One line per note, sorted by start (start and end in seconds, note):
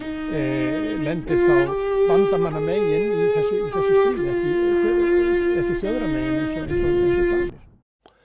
0.00 1.25 D#4
1.28 1.66 F4
1.66 2.49 G4
2.51 3.71 G#4
3.71 4.13 G4
4.16 5.83 F4
5.83 6.66 D#4
6.69 7.50 F4